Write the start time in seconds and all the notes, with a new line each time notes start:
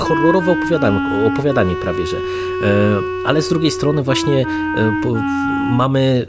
0.02 E4
0.38 D#4
0.71 C#4
1.46 F#4
4.04 E4
4.40 D#4
5.10 C#4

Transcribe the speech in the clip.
horrorowe opowiadanie, opowiadanie prawie, że. E, ale z drugiej strony właśnie e, mamy